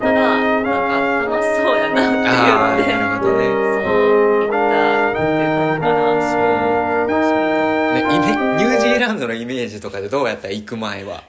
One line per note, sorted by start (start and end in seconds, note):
0.00 0.66 C4
0.00 0.63 D#4
0.00 3.21 G#4
0.00 0.64 D#5
0.63 1.25 C#4
0.63 1.90 C#4
0.63 1.28 F5
1.25 2.54 D#4
1.25 1.94 D#5
1.90 2.53 C4
1.90 2.55 F#5
2.53 3.17 C#4
2.53 3.19 F5
2.59 3.83 C#4
3.19 3.84 G3
3.19 3.85 A#4
3.19 4.51 D#5
3.83 5.13 G#3
3.83 4.48 C4
3.89 4.48 G#4
4.48 5.13 D4
4.48 8.35 A#4
4.48 5.14 F5
5.13 5.80 D#3
5.13 5.77 D#4
5.13 5.79 G5
5.80 7.07 A#3
5.80 7.09 D4
5.80 7.08 F5
7.07 8.03 D#4
7.07 8.04 D#4
7.07 8.99 G5
8.04 8.39 D4
8.04 8.36 F4
8.36 8.69 C4
8.36 8.99 G4
8.36 8.69 D#5
8.69 8.99 A#3
8.69 8.99 D5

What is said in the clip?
ただなんか楽しそうやなっていうのでなるほどね。そう行ったっていう感じかな。そうなんや、そっか、うねイメニュージーランドのイメージとかでどうやった行く前は？